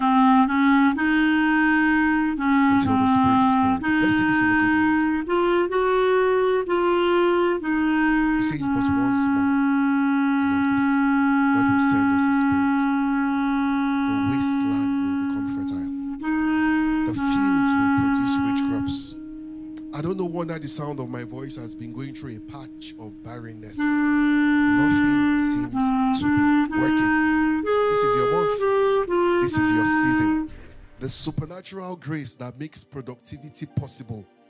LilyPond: \new Staff \with { instrumentName = "clarinet" } { \time 4/4 \tempo 4 = 63 c'8 cis'8 dis'4. cis'8 c'4 | dis'4. f'8 fis'4 f'4 | dis'4 cis'2.~ | cis'1~ |
cis'4 dis'4 cis'2 | dis'1~ | dis'4 d'2 c'8 d'8 | dis'4 gis'4 g'8 f'8 dis'4 | }